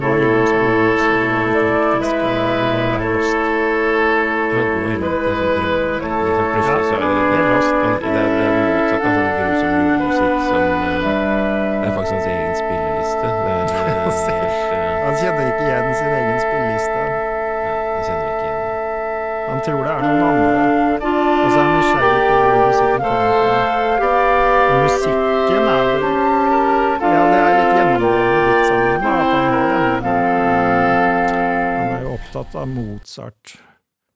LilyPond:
<<
  \new Staff \with { instrumentName = "flute" } { \time 4/4 \tempo 4 = 60 cis''4. d''8 e''4 cis''4~ | cis''4 b'4 cis''4 d''4 | e''4 fis''2 e''4~ | e''1~ |
e''1 | f''4 a''4 g''4 f''4~ | f''4 e''4 a''4 f''4 | g''2 f''2 | }
  \new Staff \with { instrumentName = "oboe" } { \time 4/4 a'2 b'4 a'4~ | a'4 b'4 a'4 gis'4 | a'2 b'2 | a'1~ |
a'1~ | a'4 d''2 c''4 | d''4 c''4. ais'8 a'4 | d''4 c''8 ais'8 a'2 | }
  \new Staff \with { instrumentName = "clarinet" } { \time 4/4 e'1~ | e'2. d'4 | e'4 d'2. | cis'1~ |
cis'1 | d'4 f'4 g'4 a'4 | g'2. f'4~ | f'4 e'4 c'2 | }
  \new Staff \with { instrumentName = "bassoon" } { \time 4/4 a,4 a4 gis4 a4~ | a4 gis4 a4 b4 | cis'4 d'4 b4 g4 | a1~ |
a1 | d4 d'4 ais4 a4 | b4 c'4 cis'4 d'8 c'8 | ais4 c'4 f2 | }
>>